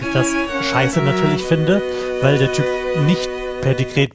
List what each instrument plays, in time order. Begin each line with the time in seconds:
0.00 cello C#4, viola E4, violin C#5 G#5
0.45 cello A#3, viola C#4, violin F#5
0.91 cello F#3, viola F#4, violin A#4 E5
1.37 cello B3, violin B4 D#5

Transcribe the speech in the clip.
ich das scheiße natürlich finde, weil der Typ nicht per Dekret